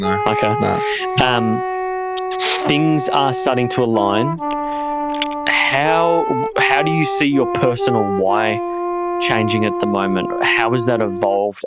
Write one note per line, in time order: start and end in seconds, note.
0.01 0.96 G#4
0.96 3.86 F#4
3.89 4.35 E4
4.35 5.80 D4
5.83 6.51 A4
6.51 7.24 G4
7.30 7.75 F4
7.75 8.23 G4
8.23 11.37 F4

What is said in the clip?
though. okay. No. Um, things are starting to align. How how do you see your personal why changing at the moment? How has that evolved